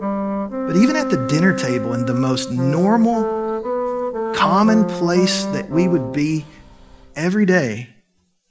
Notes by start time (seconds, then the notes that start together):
0.00 G3
0.49 C4
2.55 F3
3.11 A3
3.62 B3
4.12 A3
4.39 G3
4.63 F3
5.13 G3
5.68 C3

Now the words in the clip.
but even at the dinner table in the most normal, common place that we would be every day,